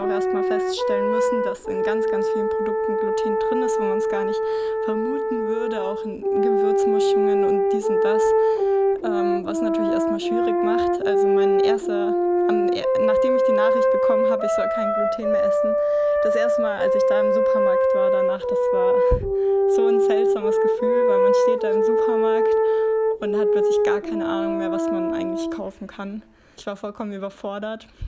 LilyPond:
\new Staff \with { instrumentName = "horn" } { \time 4/4 \tempo 4 = 75 fis'4 b'4 a'2~ | a'2.~ a'8. g'16~ | g'4.~ g'16 a'4 g'8 f'8 e'16~ | e'8. f'4 g'4 f'4~ f'16 |
c''2 e''4 d''4~ | d''4 c''2 b'4 | g'4. a'8 b'4 a'4~ | a'4 gis'4 e'2 | }